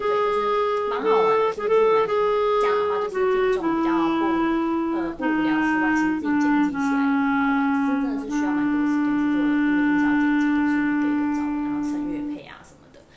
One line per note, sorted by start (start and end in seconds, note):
0.00 1.02 G#4
1.02 1.53 A4
1.57 1.68 G#4
1.68 2.06 A4
2.06 3.10 G#4
3.11 3.59 F#4
3.59 5.14 E4
5.19 6.21 D#4
6.21 6.70 D4
6.70 8.25 C#4
8.27 12.38 D4